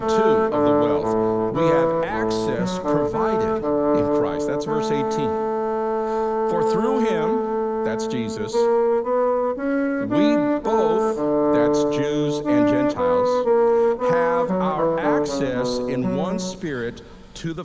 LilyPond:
\new Staff \with { instrumentName = "bassoon" } { \time 4/4 \tempo 4 = 116 a4 d4 a,4 e4 | a,4 fis8 d8 a4 d4~ | d4 a2.~ | a1~ |
a8 ais4 b4 cis'4 d'8~ | d'8 a4 d2~ d8 | d'4 b4 ais4 b4 | fis8 e8 d8 cis8 b,4 fis4 | }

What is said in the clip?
two of the wealth, we have access provided in Christ. That's verse 18. For through him, that's Jesus, we both, that's Jews and Gentiles, have our access in one spirit to the